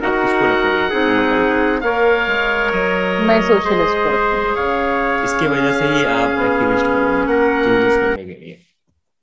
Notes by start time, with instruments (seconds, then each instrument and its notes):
0.00 bassoon D#4, clarinet F#4, trumpet A#4, oboe F#5
0.89 bassoon C4, clarinet D#4, trumpet G#4
1.80 bassoon A#3, clarinet A#4, trumpet C#5, oboe F5
2.27 bassoon G#3
2.72 bassoon F#3, oboe D#5
3.62 bassoon G#3, clarinet G#4, trumpet C5
4.55 bassoon C#3, trumpet C#5, oboe F5
5.43 bassoon C#4, clarinet C#4, trumpet G#4
6.36 bassoon B3
7.26 bassoon A#3, trumpet A#4, oboe F#5